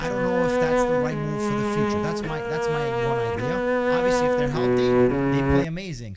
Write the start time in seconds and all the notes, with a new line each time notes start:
0.01 B3
1.10 G#3
2.25 A#3
3.40 B3
4.53 B2
5.09 C#3